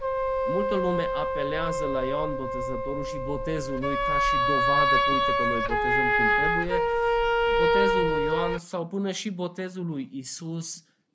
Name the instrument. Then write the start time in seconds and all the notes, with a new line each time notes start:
oboe
0.00 C5
3.81 C#5
5.69 G#4
6.69 A#4